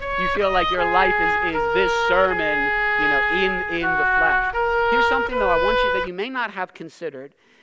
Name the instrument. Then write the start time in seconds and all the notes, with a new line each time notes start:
oboe
0.00 C#5
0.39 D#5
0.77 G#4
1.53 A#4
2.28 G#4
3.80 F#4
4.53 A#4
5.31 B4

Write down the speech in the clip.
you feel like your life is, is this sermon, you know, in, in the flesh. Here's something, though, I want you that you may not have considered,